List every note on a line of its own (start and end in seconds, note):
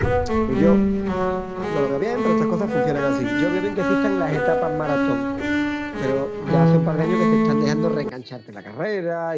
0.02 0.28 B3
0.28 0.53 A3
0.53 1.07 G3
1.07 1.61 F#3
1.62 2.15 G#3
2.15 2.68 A3
2.68 2.95 B3
2.97 3.23 C#4
3.23 3.77 D4
3.77 4.31 C#4
4.33 4.84 B3
4.84 5.38 C#4
5.40 5.93 D4
5.93 6.47 G#3
6.48 7.02 E3
7.02 8.09 A3